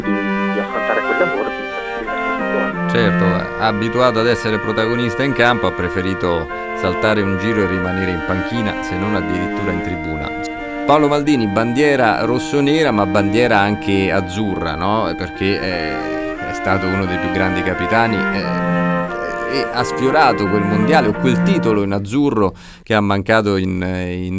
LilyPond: <<
  \new Staff \with { instrumentName = "trumpet" } { \time 4/4 \tempo 4 = 88 d''4 dis''8 f''8 g''4 f''8 dis''8 | d''8 dis''8 d''2.~ | d''4. f''4 d''4 g''8~ | g''4. f''2~ f''8~ |
f''8 g''2.~ g''8~ | g''2. f''8 dis''8 | f''4 g''4 f''4 dis''4 | d''4 c''2 ais'4 | }
  \new Staff \with { instrumentName = "trumpet" } { \time 4/4 b'4 c''4 d''4 c''8 ais'8 | a'4 ais'2.~ | ais'4. c''4 ais'4.~ | ais'8 c''2 ais'4.~ |
ais'1~ | ais'1~ | ais'4 dis''8 d''8 c''8 ais'8 a'4 | f'4 g'4 f'8 dis'8 d'4 | }
  \new Staff \with { instrumentName = "cello" } { \time 4/4 g'2. c'4 | f'1~ | f'2.~ f'8 dis'8~ | dis'2.~ dis'8 d'8~ |
d'8 dis'2.~ dis'8~ | dis'2~ dis'8 f'8 g'4 | f'4 dis'4 f'4 c'4 | ais2 a4 f4 | }
  \new Staff \with { instrumentName = "cello" } { \time 4/4 g4 c'4. ais8 a8 g8 | f4 ais2.~ | ais4. a4 ais4 dis'8 | d'8 c'8 ais8 gis4 ais4.~ |
ais8 dis2.~ dis8~ | dis2. dis'4 | d'4 c'8 ais8 a8 g8 f4 | ais4 dis4 f4 ais,4 | }
>>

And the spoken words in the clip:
di, di, di affrontare quel lavoro, quindi preferiva stare fuori. Certo, abituato ad essere protagonista in campo, ha preferito saltare un giro e rimanere in panchina, se non addirittura in tribuna. Paolo Maldini, bandiera rossonera ma bandiera anche azzurra, no? perché eh, è stato uno dei più grandi capitani eh, e ha sfiorato quel mondiale o quel titolo in azzurro che ha mancato in, in,